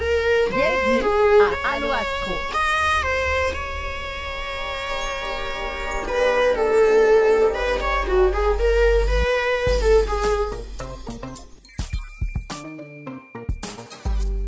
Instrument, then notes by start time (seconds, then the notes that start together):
viola
0.00 A#4
0.51 C5
1.01 G#4
1.51 C#5
2.53 D#5
3.02 C5
3.53 C#5
6.07 B4
6.55 A4
7.54 B4
7.80 C#5
8.07 F#4
8.33 G#4
8.58 A#4
9.07 B4
9.81 A4
10.07 G#4